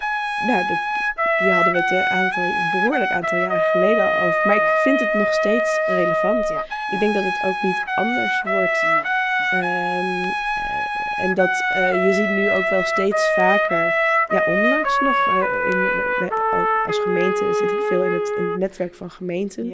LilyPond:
\new Staff \with { instrumentName = "trumpet" } { \time 4/4 \tempo 4 = 103 gis''2 e''4 fis''4 | gis''4 fis''8 e''8 dis''2~ | dis''2.~ dis''8 gis''8~ | gis''4. fis''4 e''4 fis''8~ |
fis''8 gis''2. fis''8~ | fis''8 e''2 dis''4 e''8~ | e''8 dis''4 cis''4 b'4. | a'4 gis'2. | }